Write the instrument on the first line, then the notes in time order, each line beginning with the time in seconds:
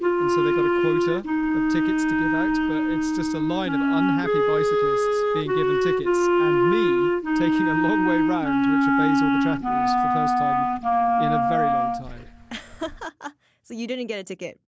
clarinet
0.00 F4
1.24 D#4
3.64 C#4
4.23 G#4
5.44 F#4
6.02 F4
7.22 D#4
8.39 C#4
9.61 B3
10.81 A#3